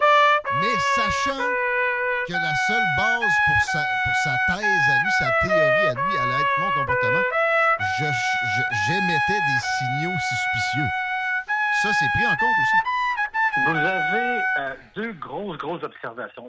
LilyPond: \new Staff \with { instrumentName = "trumpet" } { \time 4/4 \tempo 4 = 131 d''4 cis''2 b'4~ | b'4 fis''2 gis''4 | fis''2 gis''4 fis''8 e''8 | dis''4 cis''2 b'4 |
e''4 fis''2 gis''4~ | gis''4 fis''2.~ | fis''4 gis''2 a''4 | b''8. gis''16 a''8 gis''8 fis''2 | }